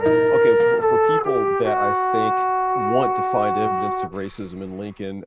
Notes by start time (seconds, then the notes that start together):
0.00 A#4
0.81 A4
1.24 G4
1.65 F#4